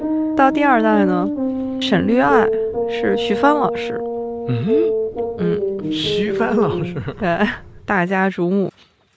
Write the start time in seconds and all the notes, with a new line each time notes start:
0.00 D#4
0.91 D4
1.35 C4
2.27 A3
2.73 A#3
4.66 A3
5.16 A#3
5.37 G#3
5.58 G3
5.80 D#3
6.03 G#3
6.27 G3
6.47 G#3
6.70 F3